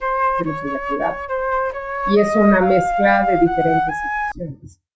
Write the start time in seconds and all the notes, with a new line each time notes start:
0.00 C5
0.45 C#5
1.28 C5
1.72 C#5
2.15 D#5
2.60 F5
3.45 F#5
3.88 G#5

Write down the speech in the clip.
de los eyaculados. Y es una mezcla de diferentes situaciones.